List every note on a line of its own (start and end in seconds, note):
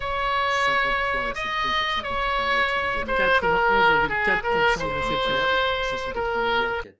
0.00 1.35 C#5
1.35 2.03 D#5
2.03 3.05 C#5
3.07 3.41 C5
3.41 4.08 A#4
4.08 4.43 G#4
4.43 4.77 A#4
4.79 6.14 C5
6.14 6.82 A#4